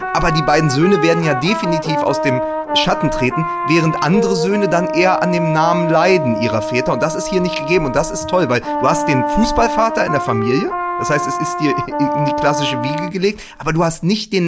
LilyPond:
\new Staff \with { instrumentName = "trombone" } { \time 4/4 \tempo 4 = 146 fis'2 gis'4 fis'8 e'8 | dis'8 d'8 dis'4. d'8 dis'4 | f'2 ais4 dis'4~ | dis'1~ |
dis'1~ | dis'4 d'2. | dis'8 f'8 g'4 f'2~ | f'4 d'2. | }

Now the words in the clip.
Aber die beiden Söhne werden ja definitiv aus dem Schatten treten, während andere Söhne dann eher an dem Namen leiden ihrer Väter. Und das ist hier nicht gegeben. Und das ist toll, weil du hast den Fußballvater in der Familie. Das heißt, es ist dir in die klassische Wiege gelegt, aber du hast nicht den